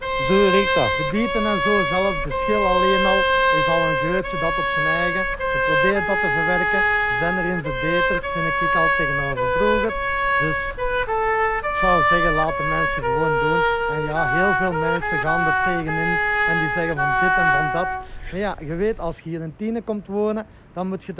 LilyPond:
\new Staff \with { instrumentName = "oboe" } { \time 4/4 \tempo 4 = 106 c''2 cis''2 | c''2.~ c''8 cis''8~ | cis''4. c''4 gis'4.~ | gis'4. c''4 cis''4.~ |
cis''8 b'4 cis''4. b'8 a'8~ | a'8 d''4. cis''4 ais'4~ | ais'4 fis'4 ais'8 gis'8 fis'4 | gis'2 fis'2 | }